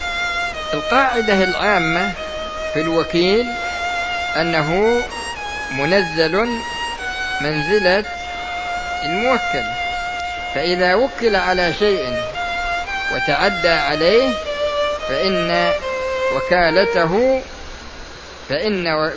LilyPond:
\new Staff \with { instrumentName = "violin" } { \time 4/4 \tempo 4 = 112 f''4 dis''4 fis''4 f''4 | dis''2 f''2~ | f''4 fis''8 ais''8 gis''2 | ais''4 fis''4 gis''4 f''4~ |
f''1~ | f''4 g''4 dis''4 f''4 | g''4 f''4 dis''4 d''4 | dis''4 d''8 c''4. ais'4 | }